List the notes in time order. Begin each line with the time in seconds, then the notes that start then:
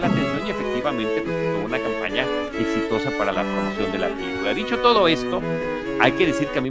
0.00 C#4 G#4 C#5 E5
0.39 G#3 B4
0.59 F#4 D#5
0.83 A3 E4 C#5
1.03 A4
1.24 E3 G#4 B4
1.67 A3 A4 C#5
2.07 B3 D4 G#4 D5
2.47 C#4 E4 A4 E5
2.89 D4 F#5
2.96 D4
3.32 G3 B4 E5
3.74 A3 C#4 A4
3.99 G4
4.16 A#3 F#4 F#5
4.56 B3 D#5
4.97 B2
5.39 E3 G#4 B4
5.63 D#3
5.82 C#3 E4 C#5
6.27 C#4
6.43 B3 D#4